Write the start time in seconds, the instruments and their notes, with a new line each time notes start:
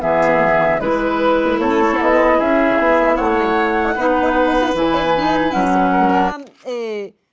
0.00 bassoon E3, clarinet B3, oboe G#4, flute E5
0.79 bassoon G#3, clarinet E4, flute B4, oboe B4
1.58 bassoon A3, oboe A4, flute C#5
2.01 bassoon B3, flute D#5
2.38 bassoon C#4, oboe G#4, flute E5
2.78 bassoon B3
3.15 bassoon A3, oboe C#5, flute F#5
3.95 bassoon B3, clarinet D#4, oboe B4
4.73 bassoon E3, clarinet E4, flute G#5
5.17 clarinet D#4
5.50 bassoon F#3, clarinet C#4, flute F#5
5.91 oboe A#4